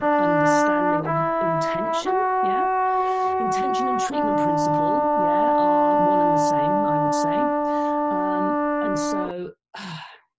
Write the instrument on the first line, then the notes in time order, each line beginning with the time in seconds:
trombone
0.00 D4
1.05 E4
2.05 F#4
4.11 D4